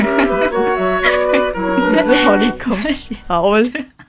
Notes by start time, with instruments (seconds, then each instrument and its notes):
0.00 bassoon C#4, clarinet G4, oboe A#4, flute E5
0.26 bassoon B3, oboe B4
0.50 bassoon A#3, clarinet F#4, oboe C#5, flute F#5
0.75 bassoon F#3, flute E5
1.01 bassoon B3, flute D5
1.27 oboe B4
1.53 bassoon F#3, clarinet E4, oboe A#4, flute C#5
1.77 clarinet D4, flute B4
2.06 bassoon B2, oboe F#4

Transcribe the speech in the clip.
已知，已知好利空。好，我们